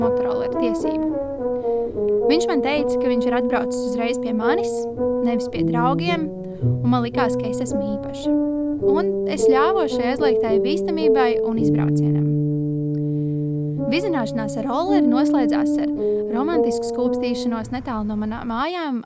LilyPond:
\new Staff \with { instrumentName = "tuba" } { \time 4/4 \tempo 4 = 109 b4 e'8 dis'8 cis'8 b8 ais8 gis8 | ais4 b2. | ais4 b4 e4 fis4 | b,4 b4 cis'4 d'4 |
g4 a4 b8 a8 g4 | a4 d2.~ | d4 cis'2 d'4~ | d'4 gis4 ais4 b4 | }